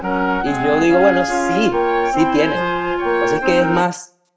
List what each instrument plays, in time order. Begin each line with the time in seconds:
0.00 bassoon F#3, clarinet C#4, oboe A#4, flute F#5
0.43 bassoon G#3, clarinet C4, oboe G#4
0.86 bassoon C#3, clarinet C#4, flute F5
1.26 bassoon C#4, clarinet F4
1.71 bassoon A#3, oboe C#5, flute G5
2.11 bassoon C4, clarinet E4, oboe C5
2.35 flute G#5
2.53 bassoon F3, clarinet F4
2.97 bassoon A#3, oboe C#5, flute G5
3.40 bassoon C4, clarinet D#4, oboe C5
3.61 oboe A#4